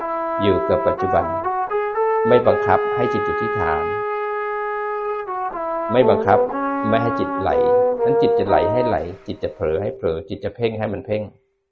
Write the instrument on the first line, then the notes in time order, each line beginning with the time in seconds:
trombone
0.00 E4
0.97 F#4
1.20 E4
1.43 F#4
1.70 G#4
1.94 A4
2.44 G#4
5.26 F#4
5.52 E4
5.99 A3
6.23 B3
6.51 C#4
7.48 B3
7.96 A#3
8.47 D#4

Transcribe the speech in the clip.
อยู่กับปัจจุบันไม่บังคับให้จิตอยู่ที่ฐานไม่บังคับไม่ให้จิตไหลนั้นจิตจะไหลให้ไหล จิตจะเผลอให้เผลอ จิตจะเพ่งให้มันเพ่ง